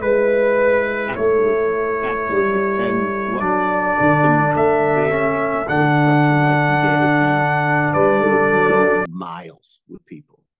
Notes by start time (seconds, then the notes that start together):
0.00 G#3 E4 B4
1.14 A3 A4 C#5
2.29 G3
3.39 F#3 D4 D5
4.00 D3
4.54 A3 E5
5.09 C#4
5.67 D3 D4 F#5
7.93 G3 B4 D5
8.20 A4
8.51 F#3